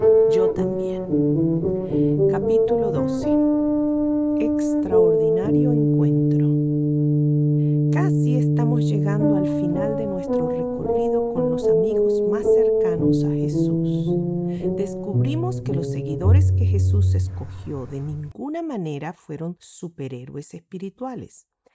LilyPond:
\new Staff \with { instrumentName = "tuba" } { \time 4/4 \tempo 4 = 111 a4 fis4 d8 e8 fis8 d8 | g8 a8 ais8 c'8 d'2~ | d'4 a4 d2~ | d1~ |
d4 d'4 cis'4 b4 | ais4 b8 a8 gis4 a4 | d4 e4 f4 fis4 | b,4 cis4 fis,2 | }